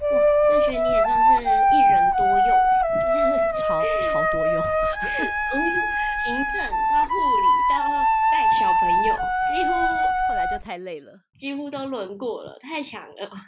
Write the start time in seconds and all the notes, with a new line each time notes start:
0.00 D5
0.73 E5
1.04 A5
1.44 G5
2.12 F#5
2.82 E5
3.52 D#5
4.92 G#5
6.70 A5
7.08 B5
7.77 A5
9.16 F#5